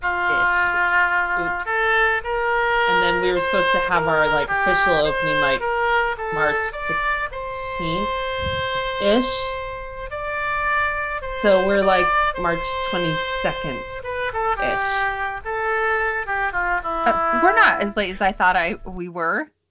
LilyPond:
\new Staff \with { instrumentName = "oboe" } { \time 4/4 \tempo 4 = 107 f'2. a'4 | ais'2 c''4 ais'4 | g'4 c''4 ais'4 a'4 | d''4 c''2.~ |
c''2 d''2 | c''4 d''4 c''2~ | c''4 b'8 a'8 g'4. a'8~ | a'4 g'8 f'8 e'2 | }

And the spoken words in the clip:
ish. Oops. And then we were supposed to have our like official opening like March 16th ish. So we're like March 22nd ish. Uh, we're not as late as I thought I we were.